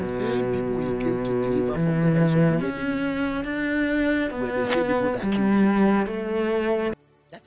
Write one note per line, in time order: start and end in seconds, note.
0.00 1.74 B2
1.74 2.60 E3
2.60 3.44 C#4
3.44 4.30 D4
4.30 5.17 B3
5.22 6.06 G3
6.06 6.93 A3